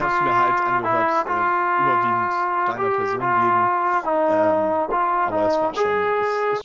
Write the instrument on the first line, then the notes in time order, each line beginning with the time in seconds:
trombone
0.00 F4
0.83 E4
1.26 F4
2.77 G4
3.20 F4
4.03 D#4
4.91 F4
5.30 D#4
5.75 G#4